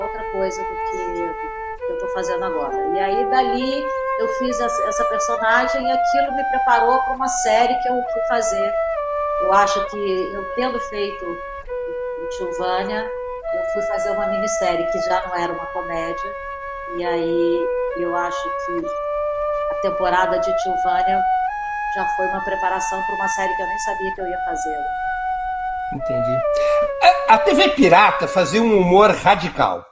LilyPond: \new Staff \with { instrumentName = "flute" } { \time 4/4 \tempo 4 = 67 a'2 b'4 g'4 | c''4 d''4 e''8 f''8 g''4 | fis''4 e''4 d''4 cis''4~ | cis''4 b'2 e''4~ |
e''4 cis''2 b'4 | cis''4 d''4. e''8 fis''4 | gis''4 a''2 fis''4~ | fis''4 e''8 d''8 cis''8 d''8 cis''4 | }